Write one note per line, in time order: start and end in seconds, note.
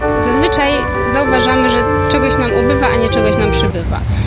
0.00 0.31 D4
0.00 0.91 F#4
0.00 0.63 A4
0.00 3.07 D5
0.32 0.62 C#4
0.62 1.24 B3
0.62 1.24 B4
0.92 1.23 G4
1.23 1.83 F#3
1.23 2.47 A4
1.23 2.48 C5
1.83 2.45 D3
2.47 3.10 G3
2.47 3.70 G4
2.47 3.10 B4
3.07 3.71 E3
3.07 3.40 C5
3.07 3.69 G5
3.40 3.71 A#4